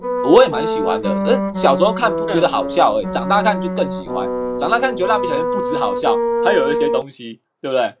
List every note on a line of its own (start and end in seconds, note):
0.00 0.49 B3
0.49 0.99 A3
1.02 1.52 G3
1.52 2.01 F#3
2.01 2.47 E3
2.47 2.97 C#3
3.02 4.02 F#3
4.05 5.00 B2
5.00 6.00 B3
6.03 7.02 A#3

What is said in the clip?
我也蛮喜欢的，呃，小时候看不觉得好笑哎，长大看就更喜欢。长大看觉得蜡笔小新不止好笑，还有一些东西，对不对？